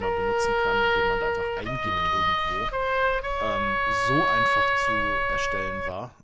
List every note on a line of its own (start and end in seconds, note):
0.00 1.62 A#4
1.65 2.72 D#5
2.72 3.22 C5
3.22 5.92 C#5